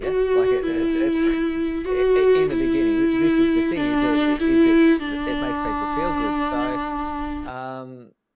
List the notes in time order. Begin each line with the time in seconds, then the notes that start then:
0.02 F#4
0.62 E4
1.84 F#4
2.51 E4
3.76 D4
4.40 E4
4.99 D4